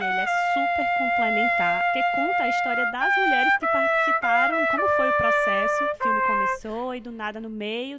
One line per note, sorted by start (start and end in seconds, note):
0.00 0.26 F#5
0.26 2.96 F5
2.99 3.59 G5
3.61 4.21 E5
4.21 4.51 F5
4.51 4.77 E5
4.77 5.97 D5
6.00 6.60 C5